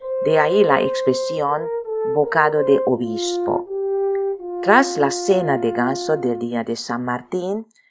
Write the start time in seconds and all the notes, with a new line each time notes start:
0.00 C5
1.48 A#4
1.84 A4
2.23 A#4
2.56 C5
2.93 F4
3.66 G4
4.38 F4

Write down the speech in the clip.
de ahí la expresión bocado de obispo. Tras la cena de ganso del día de San Martín,